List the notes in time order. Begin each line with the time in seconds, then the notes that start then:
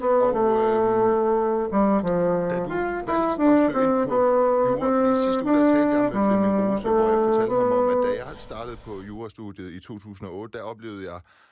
0.00 B3
0.33 A3
1.71 G3
2.02 F3
2.68 F4
3.07 E4
3.37 D4
3.73 C4
4.08 B3
4.79 C4
5.44 D4
6.12 G3
6.83 A3
7.47 B3